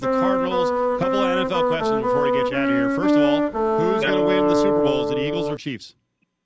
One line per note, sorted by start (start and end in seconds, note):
0.01 0.49 C4
0.49 0.99 B3
0.99 1.50 C4
1.51 1.77 B3
1.79 2.01 A3
2.01 2.50 B3
2.50 3.00 C#4
3.00 3.51 D4
3.53 4.03 A3
4.03 5.55 D3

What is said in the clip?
the Cardinals. Couple of NFL questions before we get you out of here. First of all, who's going to win the Super Bowl? Is it Eagles or Chiefs?